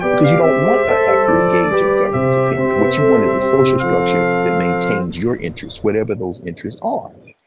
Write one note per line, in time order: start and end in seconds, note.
0.00 0.42 B3
0.00 0.86 G4
0.00 0.43 D5
0.00 0.21 G5
0.23 0.42 F5
0.42 0.63 C4
0.42 1.70 C5
0.42 1.26 E5
0.63 0.84 G#3
0.86 1.06 A3
0.86 1.71 A4
1.06 1.27 G3
1.26 1.70 F3
1.26 2.11 D5
1.70 2.12 G3
1.70 2.56 G4
1.70 2.12 B4
2.12 2.55 C3
2.12 2.53 C5
2.12 3.78 E5
2.53 2.75 C4
2.53 5.10 C4
2.53 2.95 G4
2.75 2.96 B3
2.95 3.18 A3
2.95 3.37 A4
3.18 3.39 G3
3.39 3.60 C4
3.39 3.82 G4
3.61 3.82 C3
3.78 5.08 F3
3.78 5.08 A4
3.78 5.05 F5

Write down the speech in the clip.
Because you don't want an accurate gauge of governance opinion. What you want is a social structure that maintains your interests, whatever those interests are.